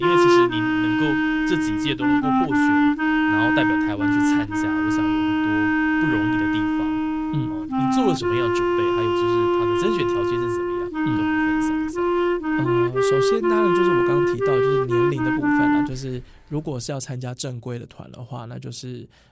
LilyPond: \new Staff \with { instrumentName = "clarinet" } { \time 4/4 \tempo 4 = 121 f'4 dis'2. | d'8 c'8 d'4 dis'2 | d'4 dis'2.~ | dis'2.~ dis'8 c'8~ |
c'8 f'2.~ f'8~ | f'2 dis'2 | f'4 dis'8 f'8 g'4 f'4~ | f'4 g'4 f'8 dis'8 d'4 | }